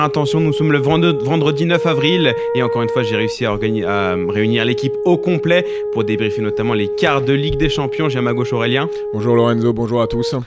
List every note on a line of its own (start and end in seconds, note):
0.00 1.69 G#4
1.69 3.38 A#4
3.38 9.93 G#4
9.94 10.36 A#4